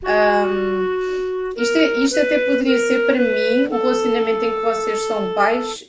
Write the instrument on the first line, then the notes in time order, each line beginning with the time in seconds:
clarinet
0.02 F#4
1.56 A#4
2.11 B4
2.64 A#4
3.15 B4
3.70 A4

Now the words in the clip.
Um, isto, é, isto até poderia ser para mim um relacionamento em que vocês são pais